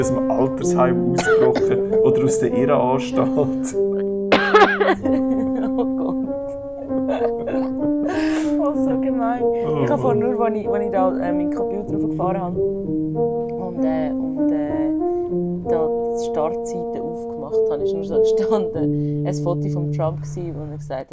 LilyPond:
\new Staff \with { instrumentName = "tuba" } { \time 4/4 \tempo 4 = 96 c'4 f4 a8 g8 a4 | b4 c'4 g2 | c'2 cis'4 c'8 ais8 | c'8 d'8 dis'8 d'8 c'4 ais4 |
gis4 ais8 c'8 d'8 ais8 dis8 f8 | g8 dis8 ais4 c'4 d'8 dis'8 | f'8 f8 ais2. | a8 g8 a4 d2 | }